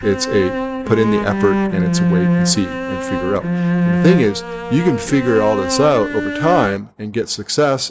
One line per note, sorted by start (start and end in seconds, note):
0.01 0.85 C4
0.85 1.27 G#3
1.28 1.70 G3
1.70 2.54 F3
2.54 3.38 C4
3.42 4.23 F3
4.23 5.07 A#3
5.09 5.92 C4
5.92 6.76 D4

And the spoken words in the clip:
It's a put in the effort and it's a wait and see and figure out. And the thing is, you can figure all this out over time and get success